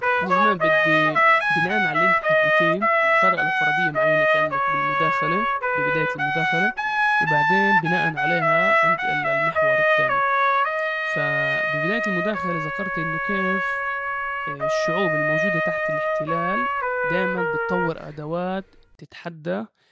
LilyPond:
\new Staff \with { instrumentName = "trumpet" } { \time 4/4 \tempo 4 = 107 b'8 cis''8 dis''4 e''8 gis''8 fis''8 e''8 | dis''4 e''4 fis''4 dis''4 | cis''2 b'4 fis''4 | gis''4 a''4 gis''8 fis''8 e''4 |
fis''8 e''8 dis''4 cis''4 dis''4~ | dis''2 cis''2~ | cis''2 dis''2~ | dis''4 cis''4 b'4 ais'4 | }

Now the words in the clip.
نجمان بدي بناء على اللي انت حكيتيه. طرق لفرضية معينة كان لك بالمداخلة. ببداية المداخلة وبعدين بناء عليها أنت المحور الثاني. فببداية المداخلة ذكرت إنه كيف آه، الشعوب الموجودة تحت الاحتلال دائما بتطور أدوات تتحدى